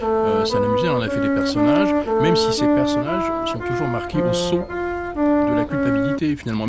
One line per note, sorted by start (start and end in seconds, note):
0.00 0.48 A3
0.48 1.00 B3
1.06 1.53 C#4
1.53 2.05 D4
2.05 2.56 A3
2.56 3.05 D4
3.05 3.57 E4
3.59 4.11 F4
4.12 4.64 F3
4.68 5.14 F4
5.14 5.66 D4
5.69 6.19 C#4